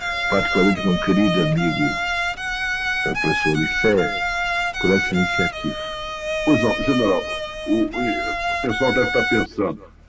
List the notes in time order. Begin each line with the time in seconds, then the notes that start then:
0.00 F5
0.75 D#5
1.57 F5
2.36 F#5
3.14 G#5
3.54 F#5
3.97 F5
4.73 F#5
5.13 F5
5.52 D#5
7.92 F5
8.68 F#5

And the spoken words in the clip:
particularmente com o querido amigo, eh, professor Lissé, por essa iniciativa. Pois não, general, o, o- o pessoal deve estar pensando,